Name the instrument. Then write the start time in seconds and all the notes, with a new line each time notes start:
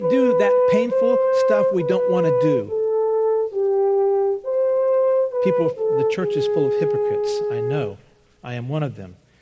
horn
0.00 B4
0.88 C5
1.77 B4
2.68 A4
3.51 G4
4.44 C5
5.31 B4
5.77 A4
6.18 G#4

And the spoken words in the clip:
do that painful stuff we don't want to do. People, the church is full of hypocrites. I know. I am one of them.